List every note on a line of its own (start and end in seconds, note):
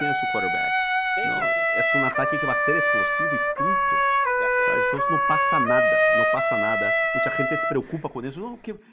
0.00 1.41 F#5
1.41 2.11 E5
2.14 3.55 D5
3.56 4.25 C#5
4.25 4.95 B4
4.97 5.65 C#5
5.65 6.36 D#5
6.36 7.77 E5